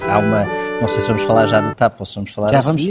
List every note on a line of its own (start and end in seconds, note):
0.00 0.44 E3
0.00 0.43 E4
0.00 0.43 G4
0.00 0.42 B4
0.42 0.87 F#3
0.42 1.73 D4
0.42 1.09 A4
0.42 0.85 D5
0.85 1.30 G3
0.85 1.29 B4
1.09 1.51 G4
1.30 1.73 D3
1.30 1.73 A4
1.51 1.73 F#4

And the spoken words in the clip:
Há uma. Não sei se vamos falar já da TAP ou se vamos falar Já vamos seguir.